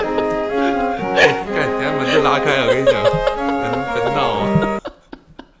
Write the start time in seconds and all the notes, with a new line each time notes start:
0.00 C4 D#4 G#4 D#5
0.48 C#4 F5
0.72 C4
0.96 F#3 C#4 A#4 F#5
1.44 G#3 C4 G#4 D#5
2.88 G#4 C5
3.35 C#4 C#5 F5
3.61 C4
3.85 A#3 A#4
4.10 G#3
4.34 G3 D#5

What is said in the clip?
看，等下门就拉开了，我跟你讲，很很闹啊。